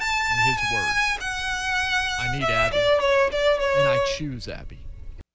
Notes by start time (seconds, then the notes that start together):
0.00 A5
0.57 G#5
1.20 F#5
2.41 E5
2.71 D5
3.00 C#5
3.32 D5
3.59 C#5